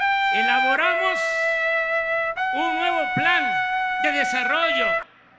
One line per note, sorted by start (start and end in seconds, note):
0.00 0.77 G5
0.81 2.35 E5
2.36 4.61 F#5
4.61 5.00 E5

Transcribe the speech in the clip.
Elaboramos un nuevo plan de desarrollo